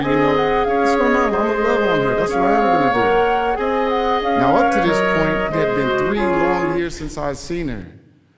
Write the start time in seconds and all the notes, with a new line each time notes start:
0.00 C4 G#4 D#5 G#5
0.36 F#5
0.64 C#4 C#5 F5
1.00 D#5
1.32 G#3 C5
2.27 C#4 C#5 F5
2.59 C4
2.92 A#3 A#4 F#5
3.53 C4 G#4 D#5 G#5
3.88 F#5
4.21 C#4 F5
4.53 A#4 C#5
4.69 B4
4.84 F#3 A#4 D#5
5.49 G#3 G#4 C5
5.81 F#4
6.15 C#3 F4 G#4 C#5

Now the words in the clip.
you know. It's my mom. I'm gonna love on her. That's what I am gonna do. Now, up to this point, it had been three long years since I'd seen her.